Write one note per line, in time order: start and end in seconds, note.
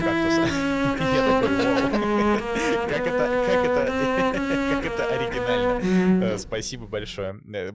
0.00 0.48 E4
0.49 0.97 C#4
0.98 1.44 C4
1.44 1.91 C#4
1.91 2.39 G#3
2.39 2.87 A#3
2.91 3.87 B3
3.87 4.34 C4
4.34 4.83 C#4
4.83 5.32 A#3
5.33 5.81 B3
5.81 6.29 F#3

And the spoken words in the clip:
кактуса. Я такой, вау, как это, как это, как это оригинально. Э, спасибо большое.